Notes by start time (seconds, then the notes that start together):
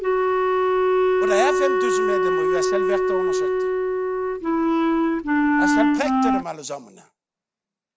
0.00 F#4
4.41 E4
5.24 D4
6.01 C4